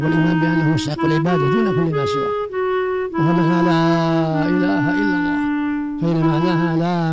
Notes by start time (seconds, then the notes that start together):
0.00 D#4
0.95 E4
1.24 F#4
1.89 G#4
2.49 F#4
3.10 E4
4.29 D4
6.18 E4